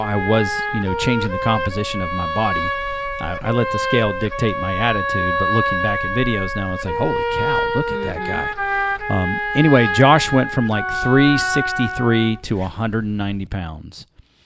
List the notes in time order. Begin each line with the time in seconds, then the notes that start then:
0.00 G#4
0.85 A#4
1.28 C5
1.69 C#5
3.44 C5
4.29 C#5
6.85 A#4
8.14 G#4
8.56 G4
8.99 G#4
10.71 F#4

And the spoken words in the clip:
I was, you know, changing the composition of my body I, I let the scale dictate my attitude, but looking back at videos now, it's like, holy cow, look at that guy. Um, anyway, Josh went from like 363 to 190 pounds.